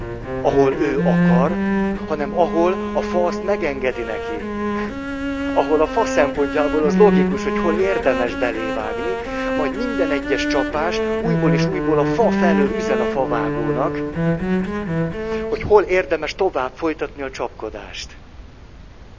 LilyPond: \new Staff \with { instrumentName = "cello" } { \time 4/4 \tempo 4 = 123 ais,8 c8 cis8 dis8 f4 g4 | gis1 | ais4 gis4 cis'2 | c'4 cis'4 fis4 gis4 |
ais8 c'8 cis'8 c'8 ais4 c'4 | cis'4 d'4 a4 e4 | d4 g4 a4 d4~ | d4 e8 fis8 gis8 e8 a4 | }